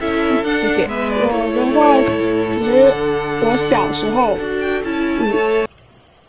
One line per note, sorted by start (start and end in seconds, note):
0.00 0.43 C#4
0.00 0.44 E4
0.00 0.88 A4
0.00 0.44 E5
0.43 0.85 D4
0.43 0.88 D4
0.43 0.88 F#5
0.85 1.29 G#3
0.85 1.31 B3
0.85 1.32 B4
0.85 1.10 E5
1.10 1.30 D5
1.30 2.19 A3
1.30 2.60 E4
1.30 5.26 A4
1.30 2.60 C#5
2.19 2.60 A2
2.60 4.36 D3
2.60 4.35 D4
2.60 4.57 F#5
4.39 4.82 D4
4.39 4.83 F#4
4.61 4.82 G5
4.83 5.25 C#4
4.83 5.28 E4
4.83 5.66 A5
5.25 5.66 A3
5.25 5.66 A4
5.25 5.66 C#5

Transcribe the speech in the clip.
谢谢。我的话，其实我小时候，嗯，